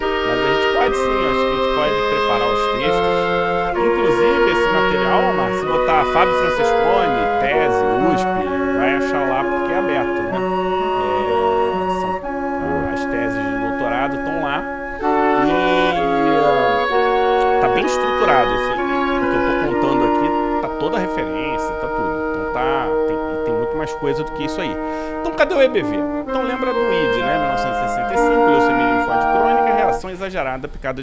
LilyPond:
<<
  \new Staff \with { instrumentName = "flute" } { \time 4/4 \tempo 4 = 64 dis''2. f''4 | cis''2 dis''4 f''4 | fis''4 gis''2 ais''4~ | ais''4 gis''2. |
fis''4 f''4 fis''4 gis''4~ | gis''4 ais''4 g''2~ | g''1~ | g''4 f''2 g''4 | }
  \new Staff \with { instrumentName = "oboe" } { \time 4/4 ais'4 c''2. | ais'2 b'2 | cis''1~ | cis''1 |
a'8 b'8 cis''2 dis''4 | cis''8 b'8 ais'2.~ | ais'1 | c''2 ais'2 | }
  \new Staff \with { instrumentName = "clarinet" } { \time 4/4 g'2 gis'4 a'4 | f'4 fis'2 gis'4 | fis'2 f'4 fis'4~ | fis'4 f'2. |
fis'4 gis'4 fis'2 | f'2 dis'2~ | dis'1~ | dis'2 d'4 ais4 | }
  \new Staff \with { instrumentName = "bassoon" } { \time 4/4 dis'4 c'4 gis4 f4 | ais4 fis4 b4 ais8 gis8 | ais8 fis8 cis'4 cis4 fis8 gis8 | ais8 fis8 cis'2. |
d'4 cis'8 b8 ais4 b4 | cis'4 d'4 dis'2 | dis2 dis'4. d'8 | c'8 ais8 gis4 ais4 dis4 | }
>>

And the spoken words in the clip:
mas a gente pode sim, acho que a gente pode preparar os textos. Inclusive, esse material, Omar, se botar Fábio Francescone, tese, USP, vai achar lá porque é aberto, né? É, são as teses de doutorado estão lá e tá bem estruturado. Esse, o que eu estou contando aqui tá toda a referência, tá tudo. Então tá tem, e tem muito mais coisa do que isso aí. Então cadê o EBV? Então lembra do ID, né? 1965, leucemia linfóide crônica, reação exagerada picada